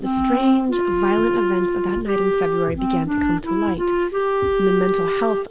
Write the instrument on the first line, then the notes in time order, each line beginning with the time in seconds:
clarinet
0.00 C4
0.68 F4
2.04 G4
2.74 C4
3.05 D4
3.43 E4
3.76 F4
4.11 G4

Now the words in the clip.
the strange, violent events of that night in February began to come to light, and the mental health